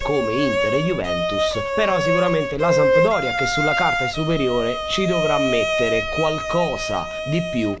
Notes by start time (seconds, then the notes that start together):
0.00 C#5
1.03 D#5
1.53 C#5
2.59 C5
3.10 F5
4.13 D#5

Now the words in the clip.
come Inter e Juventus, però sicuramente la Sampdoria che sulla carta è superiore ci dovrà mettere qualcosa di più